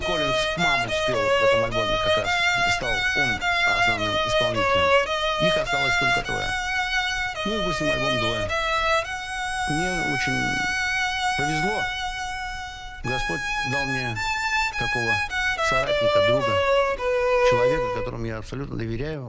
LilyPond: \new Staff \with { instrumentName = "violin" } { \time 4/4 \tempo 4 = 106 dis''4 f''8 dis''8 cis''4 dis''4 | f''4 fis''4 f''4 dis''4 | cis''4 dis''4 f''4 fis''4~ | fis''4 dis''2 e''4 |
fis''1~ | fis''2. gis''4~ | gis''4 a''4 gis''4 fis''8 e''8 | d''4 cis''4 b'2 | }